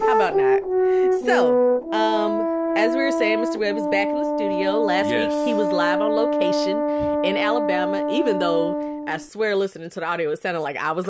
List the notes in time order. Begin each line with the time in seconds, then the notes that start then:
0.00 A4
0.31 G4
0.62 F#4
1.21 B3
1.81 E4
3.61 D4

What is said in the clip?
How about not? So, um, as we were saying, Mr. Webb is back in the studio. Last week he was live on location in Alabama, even though I swear listening to the audio it sounded like I was